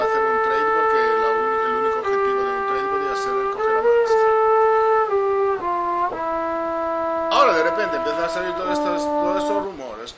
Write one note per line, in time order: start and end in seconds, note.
0.00 2.03 A4
2.03 3.55 G4
3.58 3.82 A4
3.82 4.07 A#4
4.07 5.08 A4
5.08 5.59 G4
5.60 6.11 F4
6.12 8.64 E4
8.64 9.65 D4